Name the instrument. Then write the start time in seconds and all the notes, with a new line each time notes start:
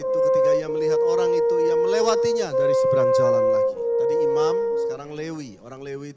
horn
0.00 C5
0.65 A#4
2.50 C5
3.75 A#4